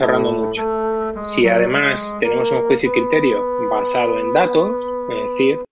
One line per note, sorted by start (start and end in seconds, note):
0.00 0.55 A2
0.56 1.13 A3
1.14 1.43 G#3
1.43 1.70 F#3
1.70 2.23 G#3
2.23 2.79 A#3
2.83 5.65 B3